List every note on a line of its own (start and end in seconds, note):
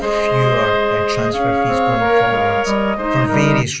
0.00 1.33 G#3
0.00 1.98 G#4
0.00 1.32 C5
0.00 1.32 D#5
1.32 1.66 C#4
1.32 2.97 C#5
1.32 2.64 F5
1.67 1.99 C4
1.99 2.30 A#3
1.99 2.98 A#4
2.30 2.63 G#3
2.64 2.96 G3
2.64 3.63 D#5
2.96 3.29 G#3
2.96 3.63 D#4
2.96 3.28 C5
3.28 3.63 G3
3.28 3.61 A#4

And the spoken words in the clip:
fewer uh, transfer fees going forward for various